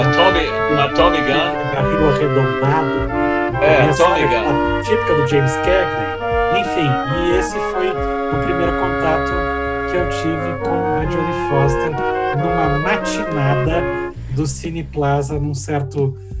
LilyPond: <<
  \new Staff \with { instrumentName = "flute" } { \time 4/4 \tempo 4 = 136 fis''4 e''4 fis''2 | d''4 e''2 f''4 | g''4 a''4 ais''2 | g''2 f''4 fis''4 |
gis''4. fis''8 f''2~ | f''1 | fis''4 gis''2 fis''4 | f''4 dis''2 cis''4 | }
  \new Staff \with { instrumentName = "oboe" } { \time 4/4 d''4 cis''4 d''4. c''8 | b'4 c''4 ais'4 a'4 | c''2 ais'4 d''4 | dis''2 d''4 dis''4~ |
dis''4 cis''8 c''8 cis''2~ | cis''1~ | cis''4 c''4 cis''8 c''8 ais'8 c''8 | cis''4. c''16 ais'16 c''4 gis'4 | }
  \new Staff \with { instrumentName = "clarinet" } { \time 4/4 a'1 | g'2. f'4 | g'4 f'2 ais'4~ | ais'1 |
dis'4 gis'2.~ | gis'1 | cis'8 dis'8 f'2 fis'4 | gis'4 ais'8 dis'8 gis'8 fis'8 f'4 | }
  \new Staff \with { instrumentName = "bassoon" } { \time 4/4 d'4 a4 d'4 d4 | g4 c'4 cis'4 d'4 | e'4 f'4 d'4 ais4 | dis'2 ais4 dis'8 cis'8 |
c'8 ais8 gis4 cis'2~ | cis'2.~ cis'8 c'8 | ais4 f4 ais4 dis4 | f4 fis4 gis4 cis4 | }
>>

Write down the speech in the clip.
A Tommy, uma Tommy Gun. Barril arredondado no é, começo, Gun. típica do James Cagney. Enfim, e esse foi o primeiro contato que eu tive com a Jodie Foster numa matinada do Cine Plaza num certo